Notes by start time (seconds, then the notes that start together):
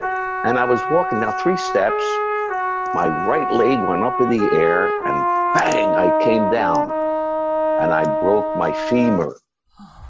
0.01 F#4
1.87 G#4
2.49 F#4
4.38 G#4
5.01 F4
5.62 D#4
6.58 D4
6.87 D#4